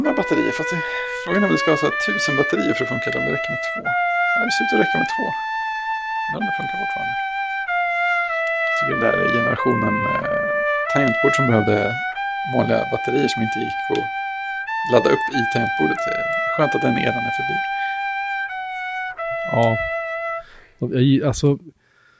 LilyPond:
\new Staff \with { instrumentName = "trumpet" } { \time 4/4 \tempo 4 = 94 b'2 cis''4 d''4 | e''2 f''4 g''4 | a''2 g''2 | f''4 e''4 d''4 c''4 |
d''4 e''4 fis''4 g''4~ | g''2. a''4 | g''4 e''4 g''2~ | g''4 fis''4 e''2 | }